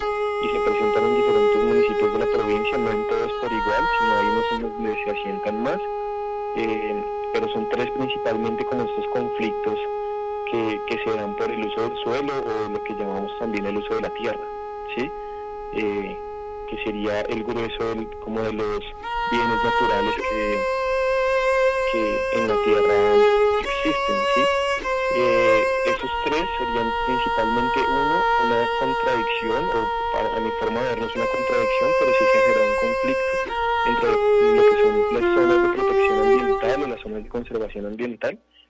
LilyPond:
\new Staff \with { instrumentName = "violin" } { \time 4/4 \tempo 4 = 52 gis'2. ais'4 | gis'1~ | gis'1~ | gis'1~ |
gis'8 ais'4 c''2 gis'8~ | gis'8 cis''4 c''4 ais'4.~ | ais'2. c''4~ | c''4 ais'8 gis'4 f'8 g'4 | }